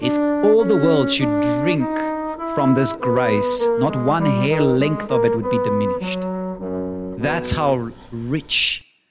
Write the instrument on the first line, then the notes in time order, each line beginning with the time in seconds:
bassoon
0.00 D4
0.57 C#4
1.18 D4
1.78 D#4
2.38 E4
3.00 B3
3.58 A#3
3.86 G#3
4.18 G3
4.48 D#3
4.78 G#3
5.07 A#3
5.42 B3
6.00 F#3
6.58 F#2
7.18 B2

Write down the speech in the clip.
If all the world should drink from this grace, not one hair length of it would be diminished. That's how rich